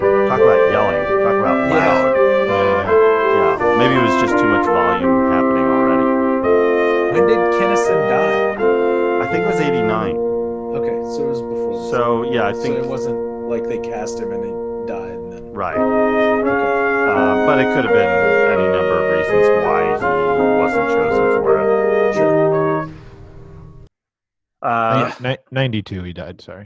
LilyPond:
<<
  \new Staff \with { instrumentName = "trumpet" } { \time 4/4 \tempo 4 = 84 d''2 e''4 d''4 | c''4 d''8 c''8 ais'8 a'8 g'4~ | g'4 dis''4 d''4 dis''4 | f''2 d''2~ |
d''1~ | d''2 dis''4 f''4 | fis''4 f''4 dis''2 | f''2 dis''4. cis''8 | }
  \new Staff \with { instrumentName = "horn" } { \time 4/4 b'8 c''8 d''4. c''4 b'8 | a'8 g'8 f'2 e'4~ | e'4 f'2 g'4 | f'4 a'4 ais'2~ |
ais'1~ | ais'2 gis'2~ | gis'4 cis''2 c''8 ais'8 | gis'4 ais'4. gis'8 g'4 | }
  \new Staff \with { instrumentName = "trombone" } { \time 4/4 g'2.~ g'8 f'8 | e'4 d'8 e'8 f'4 c'4~ | c'2 ais2 | c'4 f'2.~ |
f'1~ | f'2 dis'4 cis'4 | dis'4 ais'2 gis'8 fis'8 | f'8 dis'8 cis'8 c'8 ais4 dis'4 | }
  \new Staff \with { instrumentName = "tuba" } { \time 4/4 g8 a8 b8 g8 c'4 g4 | a4 ais8 c'8 d'8 ais8 c'4~ | c'4 a4 ais4 g4 | a4 f4 ais2~ |
ais1~ | ais2 c'4 cis'4 | c'4 ais8 gis8 fis4 gis4 | cis'8 c'8 ais8 gis8 g4 dis4 | }
>>